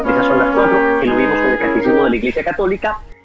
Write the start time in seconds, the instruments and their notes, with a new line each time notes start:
0.00 bassoon B3, clarinet C#4, oboe F4, flute C#5
0.52 bassoon A#3, oboe G4
1.05 bassoon G#3, clarinet D#4, oboe G#4, flute B4
1.57 bassoon C#3, clarinet E4, flute A#4
1.80 bassoon D#3, clarinet D#4, oboe G4
1.99 clarinet C#4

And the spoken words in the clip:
Esas son las cuatro que lo vimos con el Catecismo de la Iglesia Católica